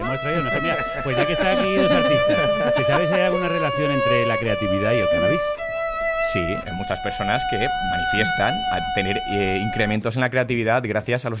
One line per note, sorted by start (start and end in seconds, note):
0.03 1.10 E5
1.10 3.32 D5
3.32 4.43 C#5
4.45 5.57 D5
5.58 6.65 E5
6.65 9.96 F#5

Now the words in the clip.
Hemos traído al mejor. Mira, pues ya que están aquí dos artistas, si sabes si hay alguna relación entre la creatividad y el cannabis. Sí, hay muchas personas que manifiestan tener eh, incrementos en la creatividad gracias a los